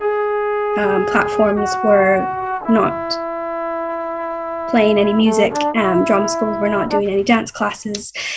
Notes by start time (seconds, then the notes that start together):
0.00 G#4
1.56 F#4
2.64 E4
5.24 A3
5.50 D4
5.74 E4
6.89 D4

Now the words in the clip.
um, platforms were not playing any music. Um, drama schools were not doing any dance classes,